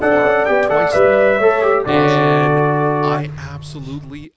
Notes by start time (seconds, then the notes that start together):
0.00 D4 A4 D5 F#5
0.22 C#4
0.45 B3 G4 G5
0.69 A3 A4 F#5
0.91 G3 B4 E5
1.37 A3 A4 C#5
1.62 G4
1.84 D3 F#4 A4 D5